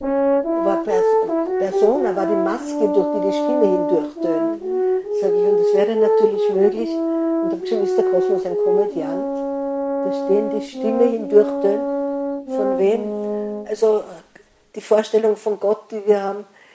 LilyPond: \new Staff \with { instrumentName = "horn" } { \time 4/4 \tempo 4 = 140 cis'4 e'4 a'4 e'8 fis'8 | g'8 fis'8 e'4 d'2~ | d'4.~ d'16 e'4 fis'4 gis'16~ | gis'4.~ gis'16 a'4 gis'8 fis'8 e'16~ |
e'4.~ e'16 fis'2 gis'16~ | gis'8. cis'2.~ cis'16~ | cis'4 c'4 cis'2~ | cis'4 c'4 gis2 | }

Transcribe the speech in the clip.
war Pers Persona, war die Maske, durch die die Stimme hindurchtönt. Mhm. Sage ich, und das wäre natürlich möglich. Und dann habe geschrieben, ist der Kosmos ein Komödiant? Da stehen die Stimme hindurchtönt. Von wem? Also die Vorstellung von Gott, die wir haben,